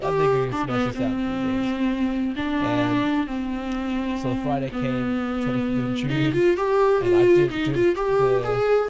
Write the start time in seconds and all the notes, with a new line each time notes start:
0.02 G4
0.52 D4
0.68 B3
0.94 C4
2.36 D4
3.26 C4
4.72 B3
6.09 D#4
6.33 F4
6.56 G4
7.02 F4
7.50 D#4
7.75 F4
7.95 G4
8.44 G#4